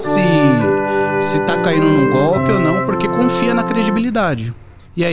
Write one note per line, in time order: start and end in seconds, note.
0.00 0.61 D3
0.00 1.73 D4
0.00 0.57 F#4
0.00 0.59 D5
0.59 1.46 G3
0.59 2.88 G4
0.59 1.71 B4
1.46 1.74 F3
1.71 2.02 E3
1.71 2.30 G3
1.71 2.28 C5
2.04 2.32 D3
2.32 2.86 C3
2.32 4.04 C4
2.32 2.89 E5
2.86 4.00 F3
2.86 4.03 F4
2.86 4.03 A4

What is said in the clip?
se, se tá caindo num golpe ou não, porque confia na credibilidade. E é